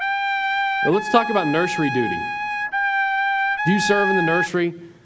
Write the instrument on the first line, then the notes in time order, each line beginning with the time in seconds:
trumpet
0.00 G5
0.92 G#5
2.71 G5
3.57 G#5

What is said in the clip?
Well, let's talk about nursery duty. Do you serve in the nursery